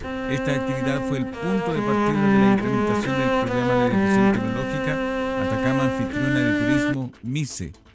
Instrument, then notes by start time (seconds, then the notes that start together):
cello
0.03 C4
1.33 A#3
1.74 G#3
2.14 G3
2.60 G#3
3.06 C4
3.47 B3
3.91 G3
4.36 C4
6.12 D4